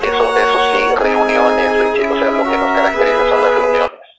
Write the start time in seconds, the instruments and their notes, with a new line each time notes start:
0.00 bassoon A#3, trombone F#4, violin C#5 F#5
0.99 bassoon C4, trombone D#4, violin G#4 G#5
1.94 bassoon C#4, trombone E4, violin E5
2.44 trombone F#4, violin A#4
2.91 bassoon B3, trombone G#4, violin B4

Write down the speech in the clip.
Eso, eso sí, reuniones, O sea, lo que nos caracteriza son las reuniones.